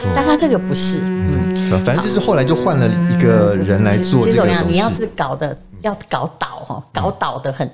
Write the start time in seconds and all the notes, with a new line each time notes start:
0.00 B3
0.41 F#3
1.95 B2
2.70 F3
3.48 F#3